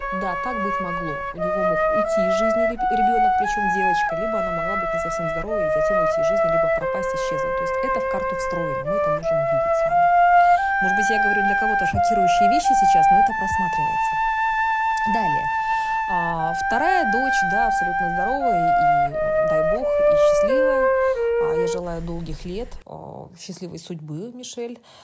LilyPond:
\new Staff \with { instrumentName = "flute" } { \time 4/4 \tempo 4 = 88 cis''2 dis''4 e''4 | fis''4 gis''4 e''2 | dis''4 e''4 c''2~ | c''4 d''8 e''4 f''4 g''8~ |
g''4. f''4 g''4 a''8~ | a''1 | g''2. f''4 | dis''4 d''4 c''4 ais'4 | }